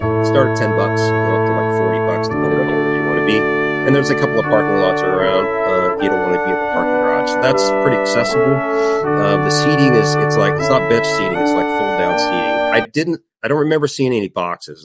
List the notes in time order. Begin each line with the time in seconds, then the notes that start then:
0.00 A2 A3 E4 C#5
2.29 D3 F#4 D5
4.42 D4 F#4 A4
5.18 C#4 E4 E5
5.97 D4 F#5
6.71 B3 B4
7.49 G3 E5
8.29 A3 C#4 A4
9.00 D3 F#4 D5
10.59 C#4 E4 E5
11.32 D4 F#5
12.09 A#3 D5 G5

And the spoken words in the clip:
start at ten bucks and go up to like forty bucks depending okay. on where you want to be. And there's a couple of parking lots around uh, if you don't want to be in the parking garage. So that's pretty accessible. Uh, the seating is it's like it's not bench seating; it's like fold down seating. I didn't I don't remember seeing any boxes.